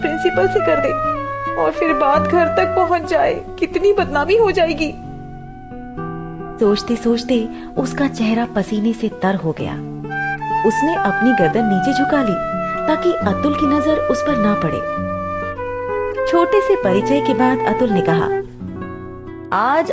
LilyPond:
\new Staff \with { instrumentName = "flute" } { \time 4/4 \tempo 4 = 104 fis''4 e''8 dis''8 cis''4 d''4 | e''4 fis''2.~ | fis''1~ | fis''1~ |
fis''4. g''8 a''4 g''4 | fis''4 e''2 d''4~ | d''2. b'4 | c''4 b'8 a'4. g'4 | }